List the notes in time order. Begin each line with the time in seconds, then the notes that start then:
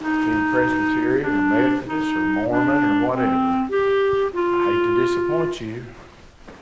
0.00 D#4
1.19 D4
1.86 D#4
2.49 D4
3.11 C4
3.69 G4
4.33 F4